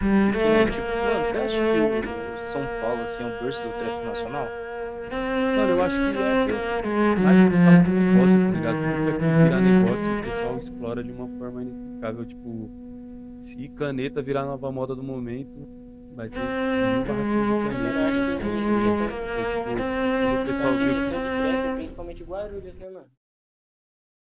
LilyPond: \new Staff \with { instrumentName = "cello" } { \time 4/4 \tempo 4 = 88 g8 a8 ais4 a4 ais4~ | ais2.~ ais8 c'8~ | c'8 cis'8 c'8 ais8 gis8 fis8 f8 fis8~ | fis8 dis4 e8 fis8 gis8 ais8 b8~ |
b1~ | b1 | c'4 gis4 cis'4 gis4 | ais4 c'4 cis'4 c'4 | }